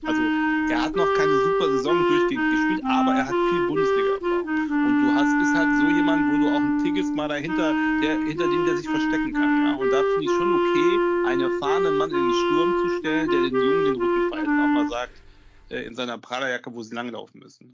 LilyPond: \new Staff \with { instrumentName = "clarinet" } { \time 4/4 \tempo 4 = 129 dis'2 g'2 | f'4 dis'4 c'4 f'4 | g'4 f'8 dis'8 d'2~ | d'1 |
dis'2 f'4 dis'4 | d'4 g'4 f'2~ | f'4 g'4 f'2 | dis'8 f'8 g'4 f'8. dis'16 d'4 | }